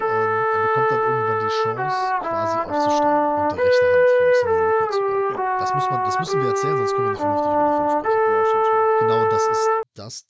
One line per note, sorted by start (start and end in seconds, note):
0.00 1.76 A4
1.76 2.21 F#4
2.22 2.67 E4
2.67 3.56 D4
3.56 4.46 B4
4.46 4.90 A4
4.90 5.35 G4
5.36 6.26 F#4
6.27 7.16 G4
7.18 8.04 D4
8.04 9.83 A4